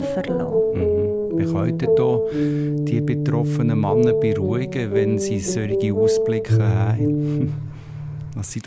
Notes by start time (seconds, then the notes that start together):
0.00 C#4
0.27 B3
0.50 A3
0.78 G#3
1.30 E3
1.82 A3
2.31 D3
3.87 A3
4.39 F#3
4.90 G3
5.46 F#3
5.68 G3
5.94 A3
6.48 A2
6.97 D3